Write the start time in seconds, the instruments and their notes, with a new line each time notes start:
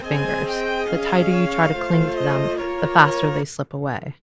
0.00 cello C4, viola G#4, violin D#5 G#5
0.47 violin G5
0.86 cello C#4, violin F5
1.31 violin C#5
1.72 cello A3, viola F4, violin C5
2.15 violin D#5
2.57 cello A#3, violin A#4 C#5